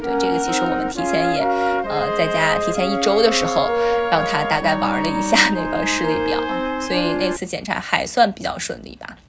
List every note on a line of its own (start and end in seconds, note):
0.00 0.45 A#3
0.00 0.44 C#4
0.00 0.93 A#4
0.00 0.93 F#5
0.44 0.92 C4
0.44 0.90 D#4
0.93 1.83 C#4
0.93 1.37 F4
0.93 1.39 G#4
0.93 1.85 F5
1.37 1.84 F#4
1.37 1.82 A#4
1.82 2.75 G#3
1.82 3.72 G#4
1.82 2.74 C5
1.82 2.74 D#5
2.74 3.21 C#4
2.74 5.53 C#5
2.74 4.58 F5
3.23 3.65 C4
3.65 4.12 A#3
3.72 4.59 A#4
4.13 4.59 G#3
4.59 5.53 G3
4.59 6.90 D#4
4.59 5.54 A#5
5.53 5.99 G#3
5.53 7.37 C5
5.53 7.37 G#5
6.01 6.47 A#3
6.47 6.89 C4
6.89 7.36 D4
6.89 7.37 F4